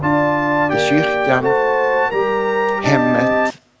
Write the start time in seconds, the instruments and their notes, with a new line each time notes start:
0.00 tuba D4, trombone F4, horn D5, trumpet A5
0.69 tuba A#3, trombone G4, trumpet G5
1.39 tuba A3, trombone F#4, horn C5, trumpet A5
2.08 tuba G3, trombone G4, horn A#4, trumpet A#5
2.83 tuba D4, horn D#5, trumpet A5
3.16 tuba C4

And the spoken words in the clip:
I kyrkan, hemmet,